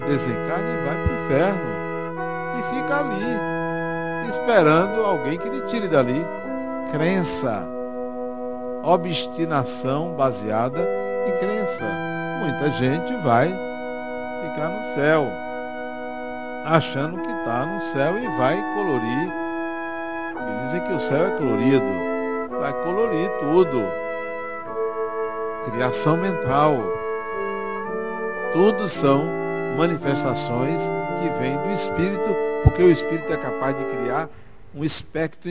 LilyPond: <<
  \new Staff \with { instrumentName = "trumpet" } { \time 4/4 \tempo 4 = 56 e''2 fis''4 gis''4 | fis''4 e''2 dis''4~ | dis''2 e''4 g''4 | fis''1 |
gis''4 a''4 gis''4 fis''4 | e''4 dis''4 e''4 cis''4 | b'4 cis''4 d''4 e''4 | f''2 e''2 | }
  \new Staff \with { instrumentName = "horn" } { \time 4/4 b'1~ | b'2~ b'8 a'8 b'4~ | b'1~ | b'1~ |
b'2.~ b'8 a'8 | g'8 a'8 b'2 a'4 | b'4 a'2 g'4 | f'8 g'8 a'2~ a'8 g'8 | }
  \new Staff \with { instrumentName = "trombone" } { \time 4/4 gis'2 fis'4 e'4 | dis'4 e'8 dis'8 e'4 fis'4~ | fis'2 b4 e'4 | dis'1 |
e'4 fis'4 e'4 dis'4 | e'4 fis'4 e'2~ | e'2 a8 b8 cis'4 | d'2. cis'4 | }
  \new Staff \with { instrumentName = "tuba" } { \time 4/4 e2~ e8 dis8 e4 | b8 a8 g4 c'4 b4~ | b2 g8 fis8 e4 | b1 |
e'4 dis'4 e'4 b4 | c'4 b8 a8 gis4 a4 | gis4 a8 g8 fis4 e4 | d8 e8 f8 g8 a2 | }
>>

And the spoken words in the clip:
desencarna e vai para o inferno. E fica ali, esperando alguém que lhe tire dali. Crença. Obstinação baseada em crença. Muita gente vai ficar no céu, achando que está no céu e vai colorir. Dizem que o céu é colorido. Vai colorir tudo. Criação mental. Tudo são manifestações que do espírito, porque o espírito é capaz de criar um espectro